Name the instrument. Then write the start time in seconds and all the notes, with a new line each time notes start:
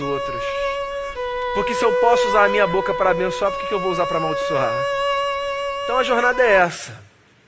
violin
0.00 C#5
1.15 B4
3.45 C#5
6.31 B4